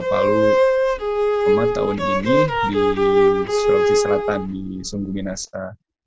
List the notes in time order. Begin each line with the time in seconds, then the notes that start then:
0.00 C5
0.98 G#4
1.98 C#5
2.25 C5
2.48 A#4
2.73 G#4
2.96 G4
3.47 G#4